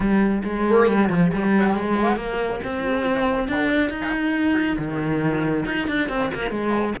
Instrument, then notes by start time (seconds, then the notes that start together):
cello
0.00 G3
0.43 G#3
0.87 G3
1.09 F3
1.33 G3
1.74 G#3
2.16 A#3
2.63 C4
3.48 D4
3.89 D#4
4.77 D#3
5.65 D#4
5.87 D4
6.08 C4
6.33 A#3
6.50 G#3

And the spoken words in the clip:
Fair. Furthermore, if you want to bless the place, you really don't want to call it a Catholic priest or an England priest. You're going to need to call up a